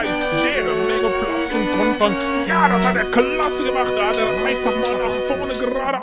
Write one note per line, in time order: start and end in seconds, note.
0.00 0.51 B3
0.00 0.24 D4
0.00 0.53 D5
0.00 0.51 G5
0.32 0.52 E4
0.51 1.00 A3
0.51 1.25 F#4
0.51 1.49 C#5
0.51 2.47 F#5
1.00 1.49 A#3
1.26 1.49 E4
1.49 2.01 B3
1.49 1.98 D4
1.49 1.98 B4
2.00 2.46 A#3
2.00 2.47 C#4
2.00 2.46 C#5
2.46 2.95 F#3
2.46 5.88 F#4
2.46 2.95 A#4
2.46 2.96 E5
2.96 5.88 B3
2.96 5.88 B4
2.96 5.88 D#5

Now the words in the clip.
ist jede Menge Platz zum Kontern. Ja, das hat er klasse gemacht. Da hat er einfach mal nach vorne gerade